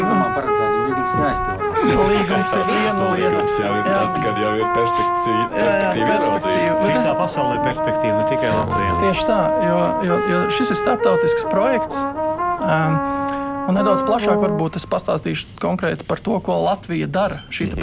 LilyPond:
\new Staff \with { instrumentName = "trombone" } { \time 4/4 \tempo 4 = 131 fis'4 gis'4 fis'4. gis'16 a'16 | gis'4 fis'2 gis'4 | fis'2 f'2 | dis'4 d'4 dis'2 |
d'4 dis'2 f'4 | dis'2 gis'2 | ais'4 dis'4 cis'8 dis'8 f'8 dis'8 | cis'2 c'4 gis4 | }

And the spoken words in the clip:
Līgumā paredzēta līgums jāizpilda. Līgums ir viena lieta. Līgums jau ir jā. tad, kad jau ir perspektīva, perspektīva ieraudzīta. Visā pasaulē perspektīva, ne tikai Latvijā. Tieši tā, jo, jo, jo šis ir starptautisks projekts. Um, Un nedaudz plašāk varbūt es pastāstīšu konkrēti par to, ko Latvija dara šī mm -hmm.